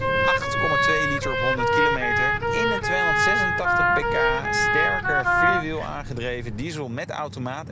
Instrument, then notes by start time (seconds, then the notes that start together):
oboe
0.00 C5
0.40 C#5
1.21 C5
1.57 A#4
2.00 G#4
2.41 A#4
2.82 G#4
3.63 F4
4.00 A#4
4.43 G#4
5.03 F#4
5.23 F4